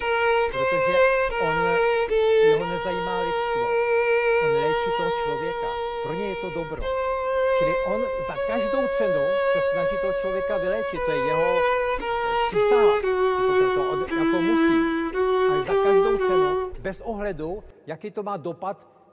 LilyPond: \new Staff \with { instrumentName = "violin" } { \time 4/4 \tempo 4 = 115 ais'4 c''4. ais'4. | a'4 ais'2.~ | ais'1~ | ais'4 c''2. |
cis''1~ | cis''4 b'2 ais'4 | gis'4 fis'2 e'4~ | e'4 fis'4 g'4 fis'4 | }